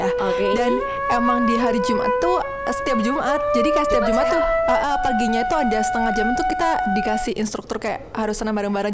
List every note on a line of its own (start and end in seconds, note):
0.00 0.79 B4
0.79 1.58 C#5
1.58 2.40 B4
2.41 3.22 C#5
3.25 4.03 D5
4.03 4.84 E5
4.88 7.28 F#5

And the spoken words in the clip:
ya. Oke. Dan emang di hari Jumat tuh Setiap Jumat Jadi kayak setiap Jumat Jumat, tuh ah, ah, Paginya itu ada setengah jam tuh kita dikasih instruktur kayak harus senam bareng-bareng.